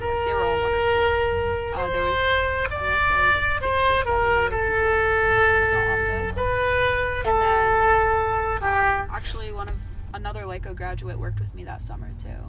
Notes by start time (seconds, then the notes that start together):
0.00 A#4
1.77 C5
2.70 D5
3.61 C5
4.05 A#4
4.50 A4
6.36 B4
7.25 A4
8.61 G4